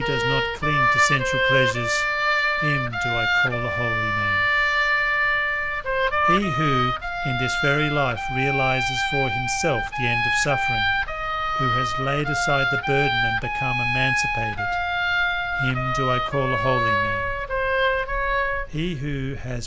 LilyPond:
\new Staff \with { instrumentName = "oboe" } { \time 4/4 \tempo 4 = 103 ais'4 d''4 c''4 d''4~ | d''4 f''4 d''2~ | d''2 c''8 d''8 dis''4 | f''2 g''2~ |
g''4 gis''4 g''4 dis''4~ | dis''4 f''4 g''4 gis''4~ | gis''4 f''2 dis''4 | cis''2 c''4 cis''4 | }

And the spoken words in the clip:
does not cling to sensual pleasures, him do I call a holy man. He who, in this very life, realizes for himself the end of suffering, who has laid aside the burden and become emancipated. Him do I call a holy man. He who has